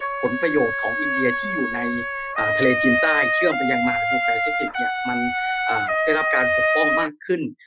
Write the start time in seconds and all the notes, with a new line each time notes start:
0.00 C#5
2.35 D#5
3.51 F5
4.74 F#5
5.88 D#5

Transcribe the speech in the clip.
ผลประโยชน์ของอินเดียที่อยู่ในทะเลจีนใต้เชื่อมไปยังมหาสมุทรแปซิฟิกเนี่ยมันได้รับการปกป้องมากขึ้น